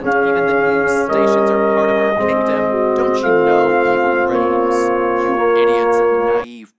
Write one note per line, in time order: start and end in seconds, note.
0.00 2.14 C#4
0.00 1.09 C#4
0.00 1.08 G#4
0.00 1.08 F5
1.08 2.16 G3
1.08 2.15 A#4
1.08 3.22 D#5
2.17 3.22 G#3
2.17 5.36 C4
2.17 2.71 G#4
2.71 3.23 F#4
3.22 4.29 A3
3.22 6.44 F4
3.22 4.29 F5
4.31 6.44 A#3
4.31 6.44 C#5
5.36 6.44 A#3